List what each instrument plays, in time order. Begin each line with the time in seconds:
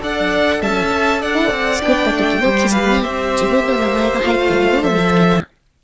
0.00 cello D4, viola A4, violin D5 F#5
0.61 cello C#4, violin E5 A5
1.20 cello D4, violin D5 F#5
1.50 cello C4
1.81 cello B3, viola D4, violin G5
2.10 cello A3
2.40 cello G3, viola G4, violin C5
2.70 violin B4 F5
3.02 cello C4, violin C5 E5
3.59 cello A#3
4.22 cello A3, viola F4, violin F5
4.79 cello F3, viola A4, violin E5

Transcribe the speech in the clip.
えー、食べ物を作った時の記事に自分の名前が入っているのを見つけた。